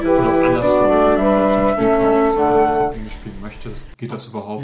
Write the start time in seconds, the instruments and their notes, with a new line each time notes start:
0.00 bassoon E3, viola E4, saxophone G4, flute B4
0.59 bassoon B3, viola D4, saxophone F#4, flute D5
0.88 bassoon A3
1.15 bassoon G3, saxophone B4, flute E5
1.75 bassoon A3, viola C#4, saxophone A4
2.34 bassoon D3, viola A3, flute F#5